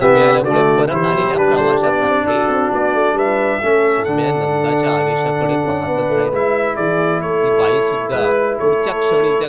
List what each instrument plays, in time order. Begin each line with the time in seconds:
0.00 tuba C3, trombone B3, horn G4, trumpet E5
0.42 tuba D3, trombone A3, horn F#4, trumpet D5
0.88 tuba E3, trombone E4, horn G4, trumpet C5
1.13 tuba F#3
1.35 tuba G3, trombone D4, trumpet B4
1.56 tuba A3, trumpet C5
1.82 tuba B3, trumpet D5
2.01 tuba C4
2.24 tuba D4, horn F#4, trumpet A4
2.48 tuba C4
2.72 tuba B3, trumpet D5
2.93 tuba A3
3.13 tuba G3, horn B4, trumpet E5
3.60 tuba A3, trombone C#4, horn A4
4.04 tuba D3, trombone D4, trumpet F#5
5.41 tuba D4
5.65 tuba C#4
5.85 tuba B3, horn B4
6.08 tuba A3
6.31 tuba G#3, trombone E4, trumpet E5
6.75 tuba E3, horn G#4, trumpet D5
7.21 tuba A3, horn A4, trumpet C#5
8.09 tuba G#3, trumpet B4, horn B4
8.58 tuba A3, horn A4, trumpet C#5